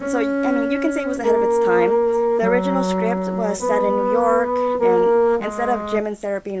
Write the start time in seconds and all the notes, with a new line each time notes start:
0.00 C#4
1.22 A#3
2.41 F#3
3.59 B3
4.79 A#3
5.39 G#3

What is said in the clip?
So I mean, you can say it was ahead of its time. The original script was set in New York, and instead of Jim and Sarah being